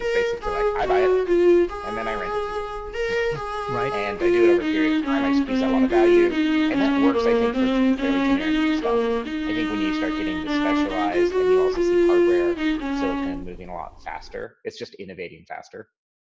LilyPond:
\new Staff \with { instrumentName = "viola" } { \time 4/4 \tempo 4 = 143 ais'4 gis'4 fis'4 f'4 | gis'2. ais'4 | gis'2 f'4 dis'4 | cis'4 c'4 f'4 dis'4 |
cis'4 ais4 c'4 cis'4 | dis'4 ais4 dis'2~ | dis'4 d'4 dis'8 f'8 fis'4 | f'2 dis'8 cis'4. | }